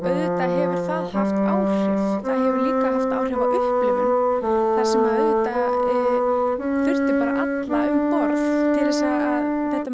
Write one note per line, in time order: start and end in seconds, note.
0.00 1.09 F3
1.13 2.22 G3
2.22 3.31 C4
3.32 4.41 B3
4.41 5.50 A3
5.51 6.57 B3
6.57 7.66 C#4
7.68 9.86 D4